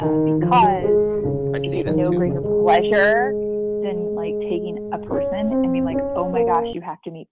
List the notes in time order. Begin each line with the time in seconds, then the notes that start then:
0.00 D#3
0.41 F3
0.60 F#3
0.82 G#3
1.24 C#3
1.85 D#3
2.05 F3
2.25 C#3
2.42 G#3
5.11 C#4
5.50 C4
5.92 C#4
6.33 A#3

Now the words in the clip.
uh, because I I see get that no too, greater by the way. pleasure than like taking a person and being like, oh my gosh, you have to meet